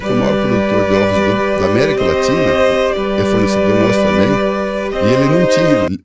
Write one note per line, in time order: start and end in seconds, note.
0.00 1.94 G3
0.00 5.88 G4
0.00 1.97 B4
0.00 1.97 D5
1.94 2.93 C4
1.94 2.95 C5
1.94 2.92 D#5
2.92 4.92 G3
2.92 4.93 B4
2.92 4.88 D5
4.91 5.37 C4
4.91 5.88 C5
4.91 5.88 D#5
5.37 5.86 D#4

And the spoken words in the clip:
que é o maior produtor de ovos do, da América Latina, é fornecedor nosso também, e ele não tinha